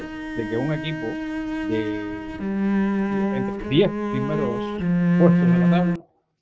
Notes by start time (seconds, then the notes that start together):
0.00 D#4
2.39 G3
3.62 G#3
4.79 F3